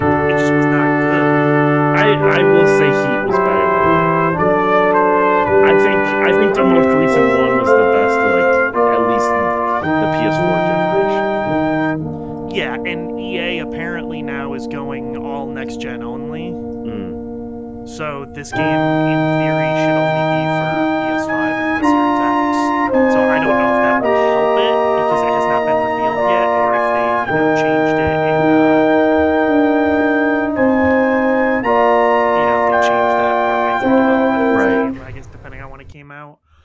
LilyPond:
<<
  \new Staff \with { instrumentName = "trumpet" } { \time 4/4 \tempo 4 = 55 a'2 b'4 c''4 | d''8 c''8 b'4 e''4 f''4 | d''4 g''2 f''4~ | f''1~ |
f''4 g''2~ g''8 gis''8 | ais''4 gis''4 ais''2~ | ais''8 gis''8 g''2. | gis''4 ais''4 g''2 | }
  \new Staff \with { instrumentName = "horn" } { \time 4/4 fis'2 g'2 | a'4 g'2 c''4 | ais'1~ | ais'1~ |
ais'1~ | ais'4 c''8 d''8 dis''2 | d''4 ais'2. | c''4 d''2 c''8 ais'8 | }
  \new Staff \with { instrumentName = "trombone" } { \time 4/4 d'2. e'4 | d'2 c'2 | f'4 dis'2 d'4~ | d'1~ |
d'4 dis'2. | f'4 dis'8 f'8 g'4 f'8 dis'8 | f'4 dis'2.~ | dis'4 f'2 e'4 | }
  \new Staff \with { instrumentName = "tuba" } { \time 4/4 d2 g4 fis8 e8 | fis4 g4 c'8 ais8 a4 | ais4 dis8 f8 g8 dis8 ais4~ | ais1~ |
ais4 dis2 dis'4 | d'4 c'4 ais2~ | ais4 dis4 dis'4 d'4 | c'4 ais2 c'4 | }
>>